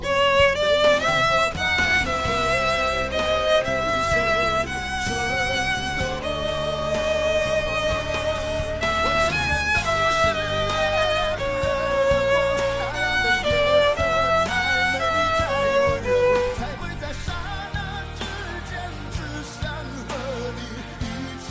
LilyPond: \new Staff \with { instrumentName = "violin" } { \time 4/4 \tempo 4 = 116 cis''4 d''4 e''4 fis''4 | e''2 dis''4 e''4~ | e''4 fis''2. | dis''1~ |
dis''4 e''4 gis''4 e''4 | dis''2 cis''2~ | cis''4 fis''4 d''4 e''4 | fis''4 e''4 cis''4 b'4 | }